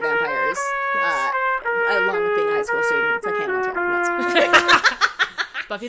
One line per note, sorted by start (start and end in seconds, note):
0.00 0.27 A#4
0.27 0.53 C5
0.55 1.32 C#5
1.32 1.59 C5
1.64 2.12 A#4
2.12 2.66 G#4
2.67 3.21 A#4
3.23 3.47 G#4
3.47 3.74 F#4
3.75 4.82 F4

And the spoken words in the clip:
vampires. Yes. Uh along with being a high school student. It's like Hannah Montana. No, it's not. Buffy